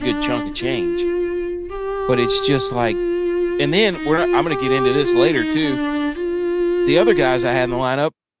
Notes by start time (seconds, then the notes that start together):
0.00 D4
0.59 F4
1.69 G4
2.78 F4
3.93 D#4
4.17 F4
4.49 G4
5.04 F4
5.31 D#4
5.61 D4
6.15 F4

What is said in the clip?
good chunk of change but it's just like and then we're i'm going to get into this later too the other guys i had in the lineup